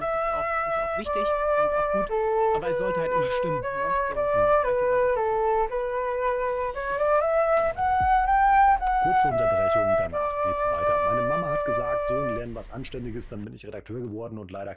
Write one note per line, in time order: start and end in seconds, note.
0.00 1.03 E5
1.04 2.08 D5
2.09 2.61 A4
2.63 3.62 B4
3.62 4.14 C#5
4.15 4.64 D5
4.64 5.15 B4
5.16 5.67 A4
5.69 6.73 B4
6.74 6.98 C#5
6.98 7.21 D5
7.21 7.72 E5
7.75 8.26 F#5
8.26 8.78 G5
8.79 9.30 F#5
9.30 10.08 E5
10.11 12.44 D5